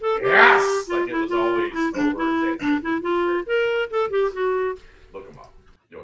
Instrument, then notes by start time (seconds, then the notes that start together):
clarinet
0.00 A4
0.20 G4
0.86 F4
1.09 E4
1.27 F4
1.71 E4
1.93 D4
2.15 E4
2.59 D4
2.82 E4
3.01 F4
3.46 A#4
3.90 A4
4.10 G4
4.32 F#4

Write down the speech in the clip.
Yes, like it was always over exaggerated. It was very very funny skits. Look them up. You'll